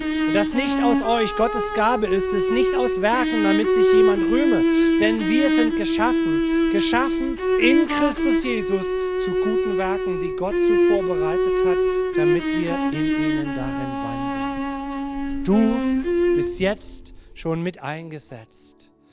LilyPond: \new Staff \with { instrumentName = "viola" } { \time 4/4 \tempo 4 = 116 dis'4 cis'4 gis'2 | fis'2 dis'4 fis'4 | e'2 dis'4 e'4~ | e'2~ e'16 fis'8 e'8 d'8 e'16~ |
e'16 fis'2.~ fis'8.~ | fis'16 f'4 fis'2~ fis'16 f'8 | dis'8 cis'8 dis'4 cis'2~ | cis'2 c'4 f'4 | }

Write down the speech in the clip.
Und das nicht aus euch, Gottes Gabe ist es, nicht aus Werken, damit sich jemand rühme. Denn wir sind geschaffen, geschaffen in Christus Jesus zu guten Werken, die Gott zuvor bereitet hat, damit wir in ihnen darin wandeln. Du bist jetzt schon mit eingesetzt